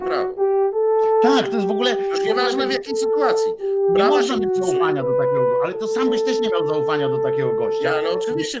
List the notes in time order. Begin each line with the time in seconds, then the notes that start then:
0.00 F#4
0.36 G4
0.72 A4
1.42 G4
2.86 A4
3.59 G4
4.29 F#4
4.98 B4
5.71 A4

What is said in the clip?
prawo? Tak, to jest w ogóle. Już nieważne w jakiej sytuacji. Prawa nie można mieć zaufania do takiego, ale to sam byś też nie miał zaufania do takiego gościa. Ja, ale oczywiście,